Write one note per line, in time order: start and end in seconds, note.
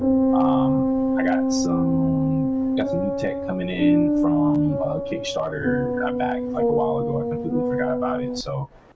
0.00 2.81 C4
2.81 3.75 C#4
3.77 4.67 D4
4.67 5.60 C#4
5.63 6.55 B3
6.55 7.49 A#3
7.49 8.41 B3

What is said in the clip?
um, I got some got some new tech coming in from a Kickstarter I backed like a while ago. I completely forgot about it. So